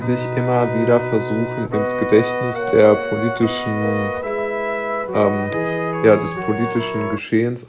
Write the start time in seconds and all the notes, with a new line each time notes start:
0.00 B2 D#4 F#4 B4
1.71 B3 F#4 B4 D#5
2.52 A#3 C#5 F#5
3.39 B3 B4 D#5
3.81 A#3
4.22 G#3 E4 E5
5.07 F#3 F#4 D#5
5.50 E3 G#4
5.92 C#5
6.33 F#3 F#4 A#4
6.76 E4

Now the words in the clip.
sich immer wieder versuchen, ins Gedächtnis der politischen, ähm, ja, des politischen Geschehens